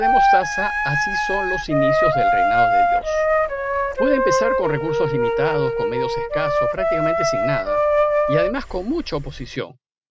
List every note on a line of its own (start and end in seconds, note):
0.00 0.40 G5
0.40 1.64 G#5
1.69 2.11 D#5
2.11 3.02 F5
3.02 3.48 D#5
3.48 3.94 C#5
3.96 4.62 C5
4.62 6.29 A#4
6.29 6.74 D5
6.76 7.65 E5
7.65 8.55 D5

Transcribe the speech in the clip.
de mostaza, así son los inicios del reinado de Dios. Puede empezar con recursos limitados, con medios escasos, prácticamente sin nada, y además con mucha oposición.